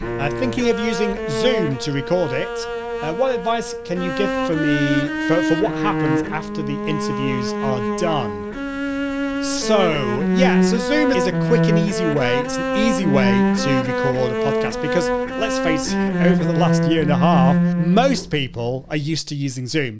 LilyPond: \new Staff \with { instrumentName = "cello" } { \time 4/4 \tempo 4 = 106 ais,4 ais4 a4 ais4~ | ais2. c'4 | d'4 dis'4 dis4 gis4~ | gis2. cis'4~ |
cis'4 a8 gis8 fis4 b4 | e4 a8 b8 c'4 g4 | c'8 b8 a4 b4 c'4 | g8 f8 e4 f2 | }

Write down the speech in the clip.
Uh, thinking of using Zoom to record it. Uh, what advice can you give for me for, for what happens after the interviews are done? So, yeah, so Zoom is a quick and easy way. It's an easy way to record a podcast because let's face it, over the last year and a half, most people are used to using Zoom.